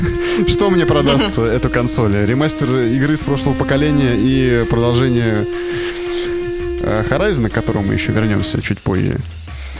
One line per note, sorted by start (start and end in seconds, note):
0.00 1.07 F4
1.09 3.22 D#4
3.22 4.29 C4
4.30 7.50 F4
7.50 8.58 D#4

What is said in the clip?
что мне продаст эту консоль? Ремастер игры с прошлого поколения и продолжение э, Horizon, к которому мы еще вернемся чуть позже.